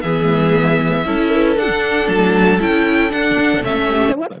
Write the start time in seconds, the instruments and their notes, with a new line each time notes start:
0.00 cello E3, viola B3, violin G#4 E5
1.05 cello C#4, viola E4, violin A4
1.56 cello D4, viola D4, violin F#5
2.07 cello F#3, violin A5
2.59 cello C#4, viola E4, violin G5
3.09 viola D4, cello D4, violin F#5
3.63 cello A3, viola C#4, violin E5
3.86 violin G4